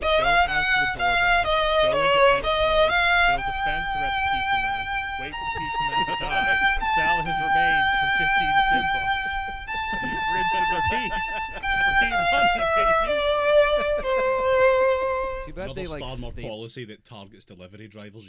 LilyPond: \new Staff \with { instrumentName = "violin" } { \time 4/4 \tempo 4 = 124 dis''8 f''8 fis''4 f''4 dis''4 | cis''4 dis''4 f''4 g''4~ | g''2. ais''4~ | ais''4 g''4 a''4 g''4~ |
g''1 | a''1 | g''4 f''4 e''4 d''4~ | d''4 c''2. | }